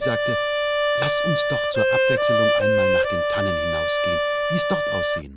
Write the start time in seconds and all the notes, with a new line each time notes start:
0.00 D5
1.74 C5
2.17 D5
2.60 C5
3.03 D5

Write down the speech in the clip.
sagte Lass uns doch zur Abwechselung einmal nach den Tannen hinausgehen, wie es dort aussehen